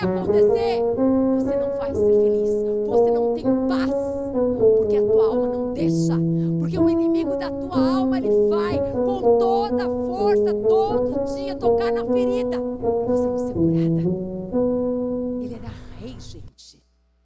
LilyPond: \new Staff \with { instrumentName = "tuba" } { \time 4/4 \tempo 4 = 124 fis8 gis8 ais4 c'4 cis'4 | gis2 ais4 c'4 | cis'4 b8 a8 gis8 a8 b4 | e2 e'4 cis'4 |
c'4 gis4 cis'8 b8 ais4 | b4 gis4 a8 b8 cis'4 | ais4 b4. ais8 b4 | e4 fis4 b2 | }